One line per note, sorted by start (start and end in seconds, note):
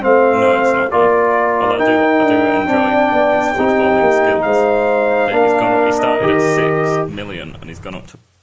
0.00 0.92 A3
0.00 0.88 C4
0.00 0.91 C5
0.00 0.91 F5
0.91 1.78 A#3
0.91 1.77 F4
0.91 2.69 A#4
0.91 1.78 D5
1.77 2.66 D#4
1.77 2.22 D#4
1.77 4.41 G5
2.22 2.66 D4
2.66 3.11 C4
2.66 3.54 D4
2.66 3.54 D5
3.12 3.56 B3
3.54 4.00 C4
3.54 5.31 D#4
3.54 4.42 G4
4.00 4.44 A#3
4.41 5.31 G#3
4.41 5.32 C5
4.41 5.96 F5
5.31 6.19 A#3
5.31 6.19 D4
5.31 7.09 A#4
5.97 7.08 D#5
6.20 7.08 D#3
6.20 7.09 G4